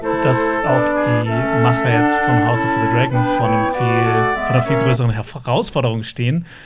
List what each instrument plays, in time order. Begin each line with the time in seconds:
0.00 bassoon A3, clarinet E4, oboe A4, flute C5
0.62 bassoon B3, clarinet D4, flute D5
0.94 oboe G#4
1.24 bassoon A3, clarinet C#4, oboe A4, flute E5
1.87 bassoon D4, clarinet D4, flute F#5
2.48 bassoon C#4, clarinet E4, flute A5
3.10 bassoon B3, clarinet D4, oboe B4, flute G5
3.42 clarinet E4, oboe C#5
3.72 clarinet F#4, oboe D5, flute F#5
4.02 bassoon A3
4.35 bassoon G#3, clarinet B3, flute E5
4.64 bassoon A#3, clarinet C#4, oboe C#5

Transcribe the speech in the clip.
dass auch die Macher jetzt von House of the Dragon von, einem viel, von einer viel größeren Herausforderung stehen,